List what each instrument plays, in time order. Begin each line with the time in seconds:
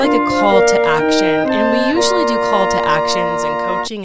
0.00 tuba D4, trombone F4, horn A#4, trumpet F5
0.27 horn C5
0.49 tuba A#3, trombone A#4, horn D5
0.98 tuba D#4, horn D#5, trumpet G5
1.43 tuba C4, trombone C5, trumpet A5
1.94 tuba A#3, trombone F4, horn D5, trumpet A#5